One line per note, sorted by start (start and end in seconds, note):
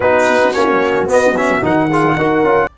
0.00 0.53 B3
0.00 0.54 D#4
0.00 1.88 F#4
0.00 0.52 B4
0.52 1.06 A#3
0.52 1.08 C#4
0.52 1.06 C#5
1.06 1.60 B3
1.06 1.35 B3
1.06 1.37 D#5
1.36 1.61 C#4
1.36 1.64 E5
1.61 2.16 D#3
1.61 1.89 D#4
1.61 2.67 F#5
1.89 2.19 F4
1.89 2.16 G#4
2.16 2.43 D#4
2.16 2.44 F#4
2.16 2.67 A#4
2.43 2.67 C#4
2.43 2.67 F4